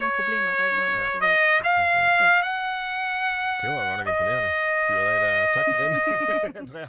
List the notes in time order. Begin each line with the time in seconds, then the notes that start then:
0.00 C#5
1.21 D#5
1.63 F5
2.42 F#5
4.05 D#5